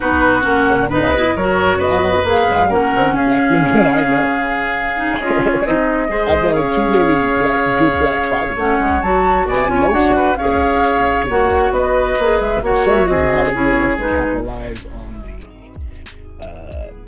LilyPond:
<<
  \new Staff \with { instrumentName = "flute" } { \time 4/4 \tempo 4 = 133 b'4 fis''4 dis''4 cis''4 | dis''4 f''4 fis''4 f''4~ | f''2.~ f''8 dis''8 | cis''8 dis''2 f''4.~ |
f''2. fis''4 | a''4 gis''4 fis''4 f''4~ | f''4 fis''4 dis''4. e''8 | fis''8 e''8 dis''4 cis''4 b'4 | }
  \new Staff \with { instrumentName = "oboe" } { \time 4/4 fis'2 b'4 ais'4 | b'2 ais'4 gis'4~ | gis'1~ | gis'4. c''4 cis''4.~ |
cis''1~ | cis''4 d''8 cis''4 b'8 cis''4~ | cis''2 b'2 | cis''4 gis'2. | }
  \new Staff \with { instrumentName = "clarinet" } { \time 4/4 dis'4 cis'4 dis'8 e'8 fis'4~ | fis'4 gis'4 cis'2~ | cis'2. dis'8 f'8~ | f'8 dis'4 gis'2~ gis'8~ |
gis'2. cis'4 | fis'4. f'8 fis'4 gis'4~ | gis'4 fis'2 gis'4 | fis'2 e'4 dis'4 | }
  \new Staff \with { instrumentName = "bassoon" } { \time 4/4 b4 ais4 b4 fis4 | b4 ais8 gis8 ais8 c'8 cis'4 | cis2.~ cis8 cis'8~ | cis'8 c'4 gis4 cis'4.~ |
cis'2. a8 gis8 | fis4 b8 cis'8 d'4 cis'4~ | cis'4 ais4 b4 ais8 gis8 | ais4 c'4 cis'4 gis4 | }
>>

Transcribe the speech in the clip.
And I'm like, y'all don't y'all don't know the black men that I know. All right. I've known too many black good black fathers out there. And I know some that are good black fathers. But for some reason Hollywood wants to capitalize on the uh